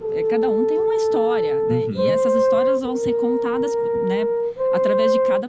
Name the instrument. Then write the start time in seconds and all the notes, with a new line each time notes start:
horn
0.00 A4
1.94 C5
2.83 A#4
4.56 C5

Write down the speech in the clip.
é, cada um tem uma história, né? Uhum. E essas histórias vão ser contadas, né? Através de cada